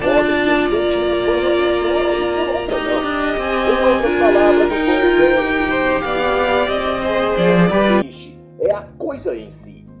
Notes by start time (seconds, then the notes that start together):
0.00 D4 F4 D5 A5
0.69 A#3 A#5
2.69 D#4 G4 D#5
3.03 D4
3.37 C4 G#5
4.02 D4 F4 A#4
4.69 D#4 G5
5.01 F4
5.36 G4
5.68 C5
6.01 B3 D5 F5
6.67 C4 D#5
7.01 G#4 C5
7.37 F3 D5
7.70 G3 G4 B4
7.88 F4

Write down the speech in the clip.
podem ser sentidos por uma pessoa e por outra não. Em outras palavras, o bom, o belo e o justo não existem. O que existe é a coisa em si.